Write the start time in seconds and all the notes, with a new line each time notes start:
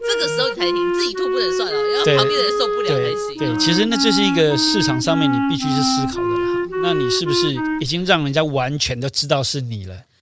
0.00 A#4
0.56 F4
1.11 F#4
1.67 G#4
3.35 D#4
3.86 C#4
4.46 D#4
5.02 C#4
5.57 C4
6.12 F4
6.68 F#4
7.22 F4
7.53 D#4